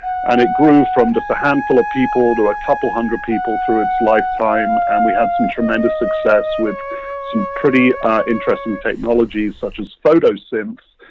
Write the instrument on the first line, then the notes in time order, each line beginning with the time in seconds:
flute
0.00 F#5
1.11 G#5
3.28 F#5
4.42 F5
5.55 D#5
6.64 C#5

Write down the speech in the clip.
And it grew from just a handful of people to a couple hundred people through its lifetime. And we had some tremendous success with some pretty uh, interesting technologies such as PhotoSynth.